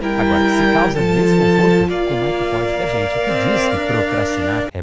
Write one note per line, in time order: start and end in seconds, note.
0.00 0.94 G3
0.00 0.94 E4
0.00 0.93 A#4
0.00 0.95 G5
0.93 1.89 F3
0.93 2.81 F4
0.93 1.87 A4
0.93 1.89 A5
1.89 3.27 A#3
1.89 4.70 D5
1.89 4.70 F5
2.81 4.68 A#4
3.27 3.74 C4
3.74 4.68 D4